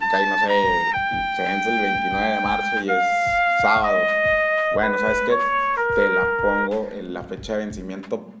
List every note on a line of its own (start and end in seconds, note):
0.00 0.48 A5
0.48 0.93 A#5
0.93 2.85 G5
2.87 3.83 F5
3.83 4.79 D#5
4.81 5.29 B4
5.29 5.76 C#5
5.76 6.72 A#4